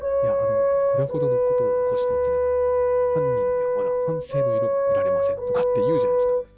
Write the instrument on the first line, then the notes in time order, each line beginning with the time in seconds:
horn
0.00 C#5
1.09 B4
4.30 C#5
5.37 B4